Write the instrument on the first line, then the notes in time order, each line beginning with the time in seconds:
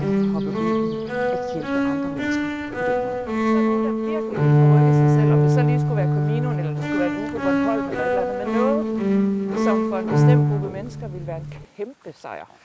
double bass
0.00 G3
0.54 A3
1.08 B3
1.62 C#4
2.18 D4
2.73 B3
3.27 A3
4.37 D3
6.81 D4
7.37 C#4
7.94 B3
8.45 A3
8.98 G3
9.55 A3
10.10 D3